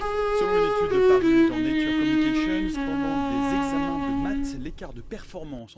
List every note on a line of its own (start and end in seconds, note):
0.00 0.90 G#4
0.90 1.21 F#4
1.21 1.51 E4
1.51 2.74 D#4
2.74 4.57 C#4